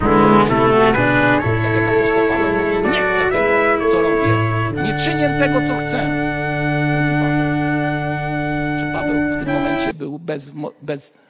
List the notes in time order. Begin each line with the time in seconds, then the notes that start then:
0.00 D3 G#3 B3 E4
0.48 C3 A3 E4 A4
0.72 F#4
0.93 B2 D4 G#4 B4
1.38 A2 E4 A4 C#5
1.88 A3
2.38 G#3
2.82 F#3 F#4 D5
3.30 G#3 E4 B4 E5
3.78 A3 A4 C#5
4.24 A2
4.69 D3 D4
4.76 F#5
8.97 D4
9.44 C#4 E4 G5